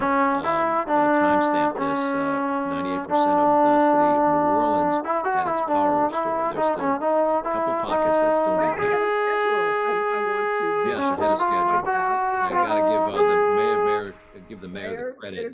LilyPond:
\new Staff \with { instrumentName = "trombone" } { \time 4/4 \tempo 4 = 137 cis'4 e'4 d'2 | cis'2. d'4~ | d'2.~ d'8 e'8 | fis'8 e'8 d'4 e'4 dis'8 cis'8 |
dis'4 e'4 dis'2 | gis'1~ | gis'4 cis'8 dis'8 f'4 fis'4~ | fis'8 f'8 dis'4 gis'2 | }